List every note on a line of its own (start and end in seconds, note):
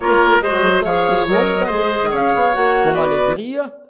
0.00 0.41 A#3
0.00 0.43 F4
0.00 0.43 A#4
0.00 0.40 C#5
0.40 0.62 G#3
0.40 0.84 F#4
0.40 0.84 C5
0.40 0.83 D#5
0.62 0.83 F#3
0.84 1.27 F3
0.84 1.26 G#4
0.84 1.66 C#5
0.84 1.27 F5
1.27 1.69 F#3
1.27 1.68 A#4
1.27 2.12 D#5
1.66 2.12 G#3
1.66 2.52 G#4
1.66 2.08 C5
2.11 2.33 C#4
2.11 2.93 C#5
2.11 2.54 F5
2.34 2.55 B3
2.52 2.95 A#3
2.52 3.37 F#4
2.52 2.94 F#5
2.93 3.37 B3
2.93 3.35 B4
2.93 3.36 D5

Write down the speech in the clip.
perseverança e longanimidade, com alegria,